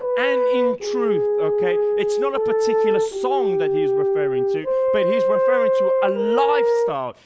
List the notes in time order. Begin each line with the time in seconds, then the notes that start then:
0.00 B4
0.80 G#4
2.33 A4
3.11 G4
4.63 C5
6.15 A#4